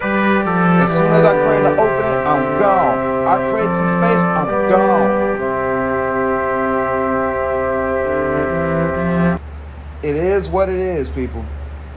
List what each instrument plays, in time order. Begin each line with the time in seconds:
0.00 cello G3, trombone G4, trumpet B4, flute D5
0.45 cello F3, trumpet A4
0.87 cello E3, trombone B3, trumpet G4
1.33 cello D3
1.77 cello C3, trombone C4, flute E5
2.23 cello D3
2.69 cello C3
3.57 cello F3, trumpet A4, flute D5
4.47 cello G3, trombone B3, trumpet G4
5.35 cello C3, trombone C4, flute E5
8.04 cello D3
8.49 cello E3
8.95 cello F3